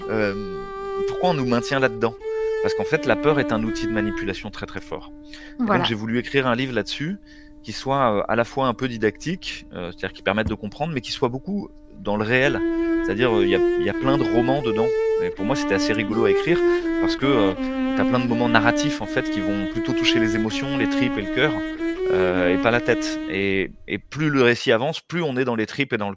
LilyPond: \new Staff \with { instrumentName = "viola" } { \time 4/4 \tempo 4 = 82 g'2. a'4 | d'4 e'4 d'2~ | d'1~ | d'1~ |
d'4 e'4 f'4 e'4 | a'4 d'4 g'8 f'8 e'8 d'8 | c'4 d'4 dis'4 e'4 | cis'4 dis'8. e'16 fis'8 cis'8 dis'4 | }